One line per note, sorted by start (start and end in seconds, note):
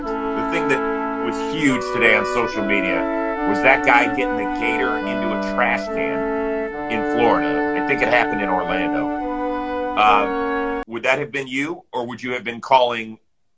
0.00 1.68 A3
0.00 1.69 C#4
0.00 1.67 E4
0.00 1.67 A4
1.67 2.51 B3
1.67 2.51 F#4
1.67 2.94 B4
1.67 2.50 D5
2.51 3.36 C#4
2.51 3.34 E4
2.51 3.35 E5
2.94 4.19 A4
3.35 3.77 D4
3.35 5.87 D4
3.35 5.01 F#5
3.78 4.16 C#4
4.16 4.58 B3
4.16 5.86 B4
4.60 5.01 A3
5.01 5.84 G3
5.01 6.69 E5
5.85 6.68 A3
5.85 6.70 C#4
5.85 9.20 A4
6.70 8.37 D3
6.70 10.03 D4
6.70 10.83 F#5
8.37 9.20 D4
9.20 10.04 B3
9.20 10.04 B4
10.03 10.83 A#3
10.03 10.83 C#4
10.03 10.83 C#5